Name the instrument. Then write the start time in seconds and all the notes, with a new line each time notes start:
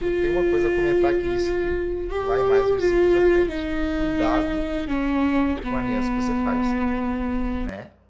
viola
0.01 F4
2.09 G4
2.79 F4
3.48 D#4
4.87 C#4
5.63 B3